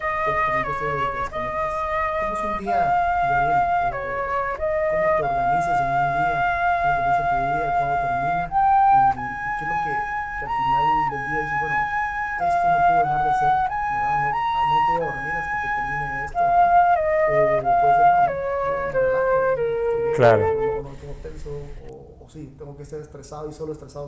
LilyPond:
\new Staff \with { instrumentName = "flute" } { \time 4/4 \tempo 4 = 92 dis''4 cis''4 dis''2 | f''2 cis''4 dis''4 | f''1~ | f''4 g''4 gis''2 |
ais''4 gis''2 f''4 | fis''4 gis''4 ais''4 gis''4~ | gis''4 f''4 dis''4 f''4 | cis''4 c''4 ais'4 a'4 | }